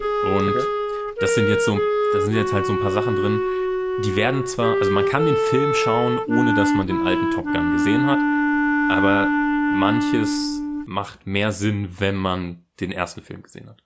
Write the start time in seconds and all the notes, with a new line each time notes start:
0.00 G#4
1.16 A#4
1.73 G#4
2.29 F#4
4.59 G4
5.14 A4
6.26 D4
6.86 E4
7.42 D4